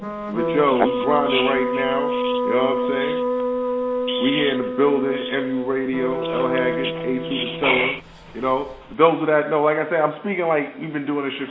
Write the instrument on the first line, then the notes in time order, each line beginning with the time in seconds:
bassoon
0.00 G#3
0.33 E3
0.66 B3
5.91 E3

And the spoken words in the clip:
But yo, we grinding right now. You know what I'm saying? We here in the building, MU Radio, L Haggood, A2 the Terror. You know, those of that know, like I said, I'm speaking like we've been doing this shit